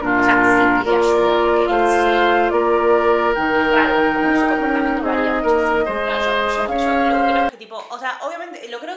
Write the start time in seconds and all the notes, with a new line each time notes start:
0.00 A#2 D4 F4 A#4
0.84 A#3 F4 A#4 D5
1.67 A3 C5 F5
2.49 A#3 A#4 D5
3.34 D#3 D#4 G5
4.18 D#4
4.59 C#4
5.01 C4 G#4 D#5
5.42 A#3 A#4
5.83 G#3 G#4 C5
6.67 C#4 C#5 F5
7.12 C5